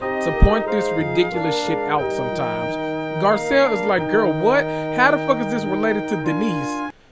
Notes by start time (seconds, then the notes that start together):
0.00 C4 D#4 G4 D#5
0.32 A#3
0.63 G#3 C5 F5
0.98 F3 G#4
1.31 A#3 D4 A#4
1.65 G#3
1.97 G3 D#4 G5
2.31 F3
2.63 D#3
3.28 A#3 F5
3.62 D4
3.95 D#3 D#4 G5
5.62 D#4
6.23 D4 F4 G#5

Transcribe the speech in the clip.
to point this ridiculous shit out sometimes. Garcelle is like, girl, what? How the fuck is this related to Denise?